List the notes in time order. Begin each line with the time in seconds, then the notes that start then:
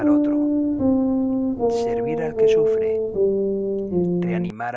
0.00 D4
0.79 C4
1.59 A#3
2.35 A3
3.14 G3
3.91 F3